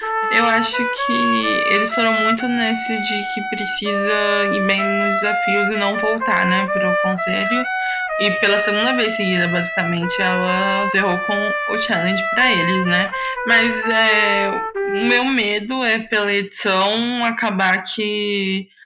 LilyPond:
\new Staff \with { instrumentName = "trumpet" } { \time 4/4 \tempo 4 = 126 a'4. b'8 cis''4 d''4 | e''4 fis''2. | d''2 e''4 f''4 | e''8 d''8 c''4 d''4 e''4 |
fis''4 dis''2 e''4~ | e''4 b'4 c''4 d''4~ | d''4 e''4 c''4 d''8 c''8 | b'4 a'2 g'4 | }